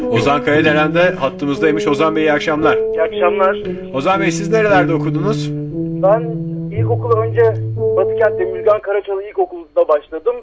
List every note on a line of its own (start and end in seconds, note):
0.00 0.52 B3
0.53 1.02 E3
1.02 1.53 F#3
1.53 2.57 G#3
2.59 3.10 A3
3.10 3.62 G#3
3.63 4.12 F#3
4.12 4.64 E3
4.68 5.71 D3
5.71 6.74 E3
6.75 7.76 A2
7.76 8.79 A3